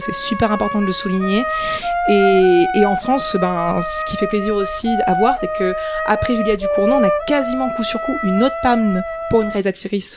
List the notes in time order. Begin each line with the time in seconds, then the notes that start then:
0.00 C#5
1.19 D#5
1.81 F5
2.40 F#5
3.01 D#5
4.83 F#5
5.36 D#5
6.60 D5
7.19 E5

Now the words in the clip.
c'est super important de le souligner. Et, et en France, ben, ce qui fait plaisir aussi à voir, c'est que après Julia Ducournau, on a quasiment coup sur coup une autre palme pour une réalisatrice